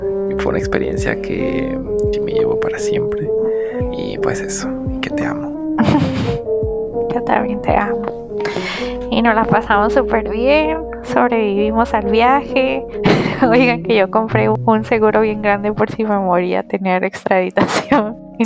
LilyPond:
\new Staff \with { instrumentName = "tuba" } { \time 4/4 \tempo 4 = 130 g2. c'4 | gis4 a4 gis4 a4 | b4 g4 c'4 d'4 | dis'8 d'8 c'8 ais8 a4 ais4 |
b4 ais4 gis8 fis8 b4~ | b8 ais8 gis2 ais4 | b4 cis'4 ais4 b8 ais8 | gis8 fis8 e4 fis4 b,4 | }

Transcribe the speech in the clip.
fue una experiencia que, que me llevo para siempre. Y pues eso, que te amo. Yo también te amo. Y nos la pasamos súper bien, sobrevivimos al viaje. Oigan que yo compré un seguro bien grande por si me moría tener extraditación y